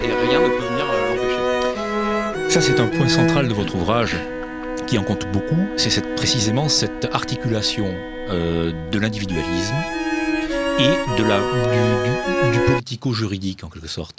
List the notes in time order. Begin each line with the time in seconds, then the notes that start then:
0.00 B3 D#4 F#4 B4
0.58 A#3 F#4 C#5
1.15 B3 B4 D#5
1.74 G#3 G#4 E5
2.33 D#3 F#4 F#5
2.88 E3 E4 G#5
3.48 B3 D#4 F#5
9.29 E4 G#5
9.92 D#4
10.48 C#4 C#5 A#5
11.06 B3 F#4 D#5
11.68 G#5
12.23 C#4 F4 C#5
12.53 B4